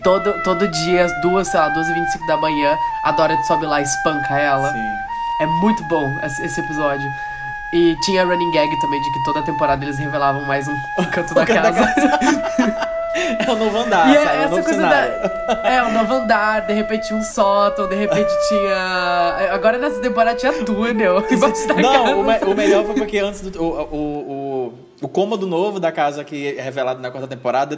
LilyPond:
\new Staff \with { instrumentName = "flute" } { \time 4/4 \tempo 4 = 83 e''4 f''4 g''4 ais''4 | a''4 g''2 ais''4 | gis''2. ais''4~ | ais''4 a''8 gis''2~ gis''8 |
fis''4 e''2 dis''4 | e''1 | cis''4 d''4 cis''4 b'4~ | b'4 a'2 gis'4 | }